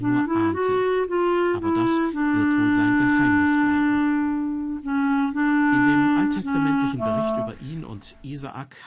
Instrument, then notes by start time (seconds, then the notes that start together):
clarinet
0.00 D4
0.26 E4
0.53 F#4
1.07 F4
1.59 E4
2.12 D4
4.82 C#4
5.32 D4
6.42 C#4
6.96 A3